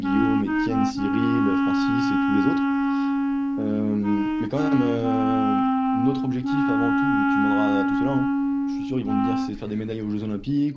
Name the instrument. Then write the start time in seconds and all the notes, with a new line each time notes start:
clarinet
0.00 C#4
0.44 D#4
0.67 C4
0.94 C#4
4.00 D#4
4.51 C#4
4.98 C4
6.40 C#4
9.02 C4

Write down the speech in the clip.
Guillaume, Étienne, Cyril, Francis et tous les autres. Euh, mais quand même, euh, notre objectif avant tout, tu demanderas à tout cela, hein, je suis sûr, ils vont te dire, c'est faire des médailles aux Jeux Olympiques,